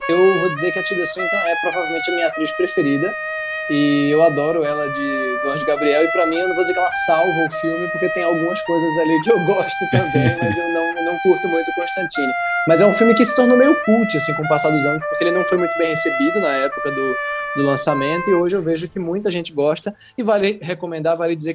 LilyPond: \new Staff \with { instrumentName = "trumpet" } { \time 4/4 \tempo 4 = 104 cis''4 dis''4 e''8 gis''8 fis''4 | dis''1 | d''2 e''4 fis''4 | g''4 dis''2 ais''4 |
g''2 gis''4 g''4~ | g''4 f''4 e''4 d''4 | e''4 f''4 d''4 e''4~ | e''4 d''2 c''4 | }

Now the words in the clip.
Eu vou dizer que a Tilda Swinton é provavelmente a minha atriz preferida. E eu adoro ela de do Anjo Gabriel, e para mim eu não vou dizer que ela salva o filme, porque tem algumas coisas ali que eu gosto também, mas eu não, não curto muito Constantine. Mas é um filme que se tornou meio cult assim, com o passar dos anos, porque ele não foi muito bem recebido na época do, do lançamento, e hoje eu vejo que muita gente gosta, e vale recomendar, vale dizer